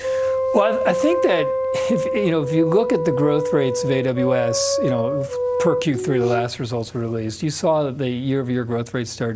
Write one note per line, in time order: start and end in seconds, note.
0.00 2.35 C5
2.37 4.13 B4
4.13 5.28 C#5
5.28 5.87 B4
5.90 6.48 F#4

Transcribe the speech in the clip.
Well, I think that if you know if you look at the growth rates of AWS, you know per Q3, the last results were released, you saw that the year-over-year growth rate started